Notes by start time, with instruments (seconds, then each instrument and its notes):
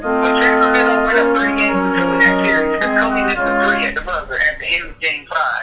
0.00 bassoon A3, clarinet C4, oboe F4, flute D#5
1.09 bassoon A#3, clarinet C#4, flute C#5
1.41 bassoon G#3
1.67 bassoon F#3, oboe A#4
1.95 bassoon F3
2.23 bassoon F#3, flute D#5
2.53 bassoon D#3
2.79 bassoon G#3, clarinet C4, oboe G#4
3.10 oboe F#4
3.34 bassoon C#3, clarinet G#3, oboe F4, flute C#5